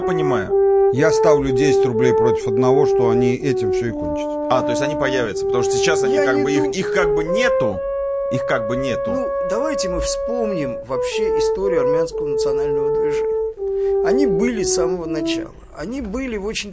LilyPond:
\new Staff \with { instrumentName = "horn" } { \time 4/4 \tempo 4 = 124 fis'4 g'4 a'4 g'4 | a'4 g'2 fis'4 | d'2. g'4~ | g'2 gis'4 c''4 |
cis''1~ | cis''2~ cis''8 b'8 a'4 | b'4 a'2. | g'2 fis'4 e'4 | }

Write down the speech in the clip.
понимаю, Я ставлю 10 рублей против одного, что они этим все и кончится. а, то есть они появятся, потому что сейчас они Я как бы дум- их, их как бы нету, их как бы нету. Ну, давайте мы вспомним вообще историю армянского национального движения. Они были с самого начала. Они были в очень